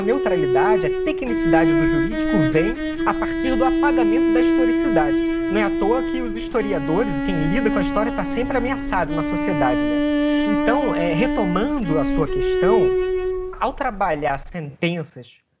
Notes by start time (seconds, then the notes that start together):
0.00 F#4
1.27 E4
2.11 D#4
2.54 E4
2.75 D#4
2.96 E4
6.56 C#4
9.07 D4
11.83 C#4
12.27 F#4